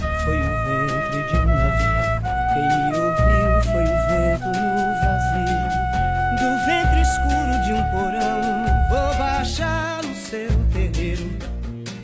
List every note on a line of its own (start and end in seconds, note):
0.00 1.46 D#5
1.46 2.19 E5
2.22 2.90 F#5
2.90 3.63 D#5
3.65 4.38 E5
4.39 9.50 F#5